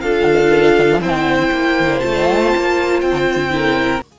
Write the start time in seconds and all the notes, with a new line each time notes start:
0.00 D4 F4 A4 F5
1.00 C4 E4 C5 G5
1.51 A#3
1.99 A3 F4 A5
2.56 A#3
3.01 C4 G5
3.50 E4 A#4